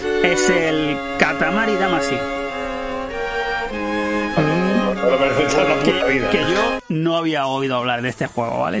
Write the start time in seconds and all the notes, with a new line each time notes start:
0.00 D4 F#4 A4 F#5
0.31 B4
0.61 C#4 G#4 C#5 F5
2.49 C4
3.09 A#3 A#4 G5
3.66 G#3 D#4 C5 G#5
4.31 C4 G#4 D#5
4.94 C#4 C#5 F5
5.86 F#5
6.17 C4 D#5 G#5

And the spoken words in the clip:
Es el Katamari Damacy. No, no lo Que, puta vida. que yo no había oído hablar de este juego, ¿vale?